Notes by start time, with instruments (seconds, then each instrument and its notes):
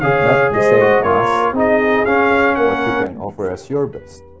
0.00 tuba C#3, trombone G#4, horn C#5, trumpet F5
0.53 tuba G#3, horn C5, trumpet D#5
0.79 trombone F#4
1.02 tuba A#3, trombone F4, horn A#4, trumpet C#5
1.52 tuba C4, trombone D#4, horn G#4
1.59 trumpet D#5
2.05 tuba C#4, trombone C#4, trumpet F5
2.55 tuba A#3, horn A#4, trumpet F#5